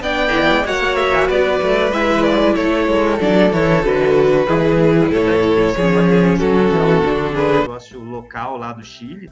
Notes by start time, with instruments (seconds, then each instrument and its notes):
0.00 cello B3, viola D4, violin D5 G5
0.30 viola E4
0.64 cello A#3, viola F#4, violin C#5 F#5
0.95 violin E5
1.26 cello B3, violin B4 D5
1.61 cello A3
1.92 cello G#3, viola E4, violin E5
2.22 violin D5
2.55 cello A3, violin A4 C#5
2.87 cello G#3
3.19 cello F#3, viola D4, violin D5
3.52 cello E3, viola E4, violin C#5
3.83 cello D3, viola F#4, violin B4
4.47 cello E3, viola E4, violin G#4
5.10 cello A2, violin A4 C#5
5.76 cello F3, viola C#4, violin G#4
6.38 cello F#3, violin F#4 A4
6.71 cello E3
7.04 cello D3, viola D4
7.33 violin G#4 B4